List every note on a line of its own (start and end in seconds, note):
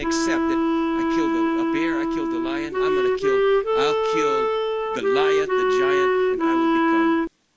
0.01 2.71 E4
2.71 3.17 F#4
3.20 3.63 G4
3.63 5.00 A4
5.01 5.45 G4
5.45 6.36 F#4
6.36 7.27 E4